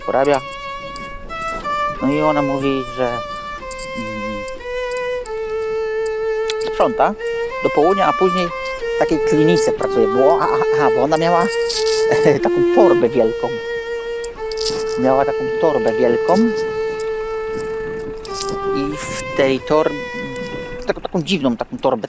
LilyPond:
\new Staff \with { instrumentName = "viola" } { \time 4/4 \tempo 4 = 92 cis''2 e''8 d''8 c''4 | d''4. c''4. b'4 | a'2. ais'8 c''8 | d''4 c''8 ais'8 a'4 g'4 |
a'4 ais'4 a'4 f'4 | ais'2 a'2~ | a'1 | g'4 c''4 b'2 | }